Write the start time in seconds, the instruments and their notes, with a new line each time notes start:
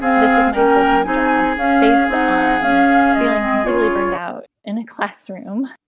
0.00 bassoon C4, clarinet C4, oboe G#4, flute F5
0.53 bassoon A#3, clarinet C#4, oboe A#4, flute G5
1.02 bassoon C4, clarinet D#4, oboe G#4, flute G#5
1.57 bassoon C#4, clarinet C#4, flute F5
2.08 bassoon C4, clarinet D#4, flute F#5
2.62 bassoon C#4, clarinet C#4, flute F5
3.13 bassoon G#3, flute D#5
3.39 clarinet C4
3.64 bassoon C#3, clarinet F4, flute C#5